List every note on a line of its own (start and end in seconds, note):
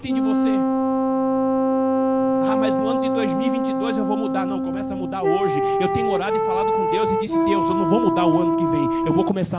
0.00 5.17 C4
5.17 6.21 G4
6.23 7.25 A4
7.25 9.29 E4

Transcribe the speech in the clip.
tem de você. Ah, mas no ano de 2022 eu vou mudar. Não, começa a mudar hoje. Eu tenho orado e falado com Deus e disse: Deus, eu não vou mudar o ano que vem. Eu vou começar